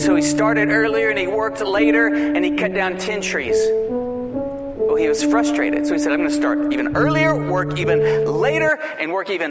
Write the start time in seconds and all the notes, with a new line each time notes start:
0.00 D4
0.87 C#4
1.75 D4
2.57 F#3
3.47 A3
3.88 B3
4.32 C#4
4.77 A3
5.18 D4
6.92 D3
7.81 A3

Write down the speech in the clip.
So he started earlier and he worked later and he cut down 10 trees. Well, he was frustrated. So he said, I'm going to start even earlier, work even later, and work even